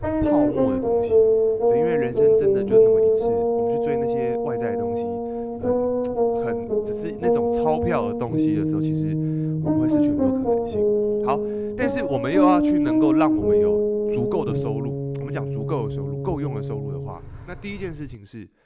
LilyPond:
\new Staff \with { instrumentName = "tuba" } { \time 4/4 \tempo 4 = 112 dis'8 d'8 c'8 ais8 a4 ais4 | a8 g8 a4 ais2~ | ais2~ ais8 b4 ais8~ | ais8 gis4 ais2 dis8~ |
dis2 dis'8 d'8 c'8 ais8 | gis2 cis'4 d'4 | dis'4 gis2 cis4~ | cis1 | }